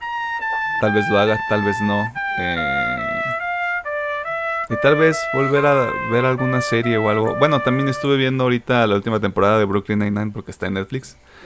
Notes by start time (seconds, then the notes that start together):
0.00 A#5
0.40 A5
0.85 G5
1.26 A5
2.14 G5
2.56 F5
2.97 E5
3.40 F5
3.84 D5
4.24 E5
4.69 D5
5.11 E5
5.55 C5
6.37 D5
6.82 E5
7.25 D5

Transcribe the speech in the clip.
Tal vez lo haga, tal vez no. Eh, y tal vez volver a ver alguna serie o algo. Bueno, también estuve viendo ahorita la última temporada de Brooklyn Nine-Nine porque está en Netflix.